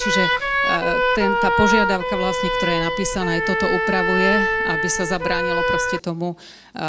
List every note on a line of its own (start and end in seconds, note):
0.00 0.39 B4
0.39 0.79 C#5
0.80 1.19 B4
1.19 1.99 A#4
1.99 3.19 B4
3.19 5.19 A4
5.20 5.99 B4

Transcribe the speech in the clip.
Čiže e, ten, tá požiadavka vlastne, ktorá je napísaná, aj toto upravuje, aby sa zabránilo proste tomu,